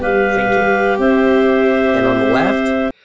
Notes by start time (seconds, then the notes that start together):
0.00 G3 G4 B4 F5
0.98 C4 C5 E5